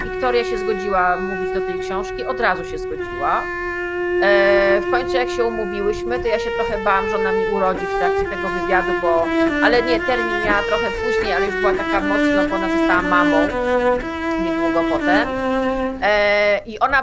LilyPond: \new Staff \with { instrumentName = "cello" } { \time 4/4 \tempo 4 = 120 fis'1~ | fis'2 f'2~ | f'1~ | f'8 ais'4 a'2 g'8~ |
g'8 f'2 e'8 d'8 e'8 | f'4 ais'4 a'8 g'8 fis'8 e'8 | d'4 e'4 d'4 b4 | e'2 d'8 c'4. | }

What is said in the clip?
Wiktoria się zgodziła mówić do tej książki, od razu się zgodziła. E, w końcu, jak się umówiłyśmy, to ja się trochę bałam, że ona mi urodzi w trakcie tego wywiadu, bo, ale nie, termin miała trochę później, ale już była taka mocno, bo ona została mamą niedługo potem. E, I ona